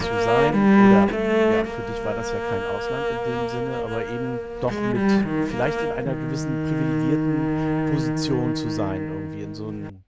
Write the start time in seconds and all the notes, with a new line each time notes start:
0.00 A#3
0.53 G3
1.11 A3
1.64 A#3
4.70 G#3
4.95 G3
5.23 D#3
5.50 A#3
6.05 D#3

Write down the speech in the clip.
zu sein oder ja, für dich war das ja kein Ausland in dem Sinne, aber eben doch mit vielleicht in einer gewissen privilegierten Position zu sein, irgendwie in so einem